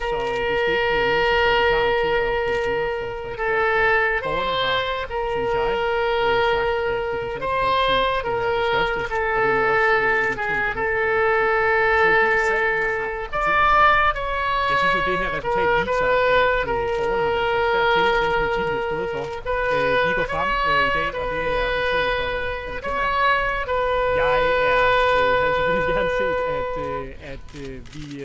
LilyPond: \new Staff \with { instrumentName = "oboe" } { \time 4/4 \tempo 4 = 71 ais'1 | a'4 c''4 ais'2~ | ais'8. c''4 ais'4 a'4~ a'16~ | a'16 gis'8 a'2. d''16~ |
d''8. cis''4. ais'8 b'4 ais'16~ | ais'2. b'4 | cis''4 b'2 cis''4 | b'1 | }